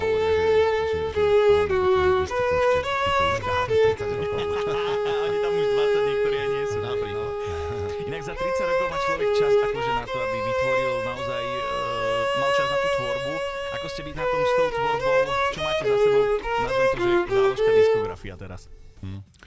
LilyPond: \new Staff \with { instrumentName = "violin" } { \time 4/4 \tempo 4 = 106 a'2 gis'4 fis'4 | b'4 cis''4 b'8 a'8 gis'4~ | gis'1~ | gis'2~ gis'8. c''4 cis''16~ |
cis''16 gis'4 ais'8 c''2 cis''16~ | cis''1~ | cis''4 b'4 ais'8 c''8 cis''8 dis''8 | gis'4 ais'8 c''8 f'8 g'8 a'4 | }